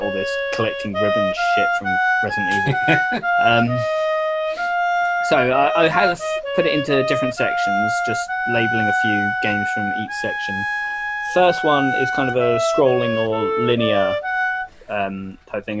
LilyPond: \new Staff \with { instrumentName = "clarinet" } { \time 4/4 \tempo 4 = 131 cis''2 dis''4 f''4 | fis''4 gis''4 fis''4 f''4 | dis''2 f''2 | dis''4 f''8 dis''8 cis''4 dis''4 |
f''2 fis''2~ | fis''2 gis''2~ | gis''4 fis''2 e''4 | cis''4 a'4 d''4 fis''4 | }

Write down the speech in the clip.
all this collecting ribbon shit from Resident Evil. Um, so I, I have put it into different sections, just labeling a few games from each section. First one is kind of a scrolling or linear um, type thing.